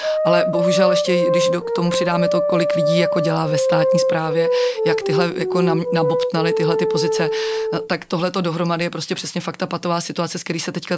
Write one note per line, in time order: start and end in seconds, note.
0.00 0.52 D#5
0.52 1.05 D5
1.05 1.57 C5
1.60 1.82 A#4
1.82 2.08 C5
2.10 3.42 D5
3.42 4.21 C5
4.23 4.74 B4
4.74 5.00 A4
5.00 5.27 G4
5.29 5.81 F#4
5.81 6.33 B4
6.33 7.91 A4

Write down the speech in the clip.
Ale bohužel ještě, když do, k tomu přidáme to, kolik lidí jako dělá ve státní správě, jak tyhle jako nabobtnali tyhle ty pozice, tak tohle to dohromady je prostě přesně fakt ta patová situace, s který se teďka